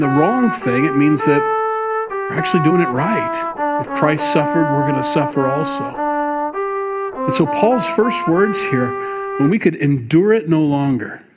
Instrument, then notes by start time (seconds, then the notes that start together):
trombone
0.01 F#4
0.61 G4
1.19 A4
2.10 G4
2.36 F#4
2.96 E4
3.56 D4
3.87 C#4
4.17 D4
5.33 C#4
5.95 D4
6.53 G4
7.15 C4
7.44 D4
7.70 E4
8.02 F4
8.34 G4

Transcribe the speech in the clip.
the wrong thing. It means that we're actually doing it right. If Christ suffered, we're going to suffer also. And so, Paul's first words here when we could endure it no longer.